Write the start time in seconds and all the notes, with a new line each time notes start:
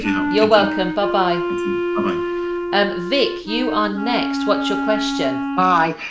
0.02 D4
0.49 D#4
0.99 F4
3.44 D#4
3.93 C#4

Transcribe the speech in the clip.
for your help. You're Thank you. welcome bye bye Bye bye. Um, Vic you are next what's your question Hi.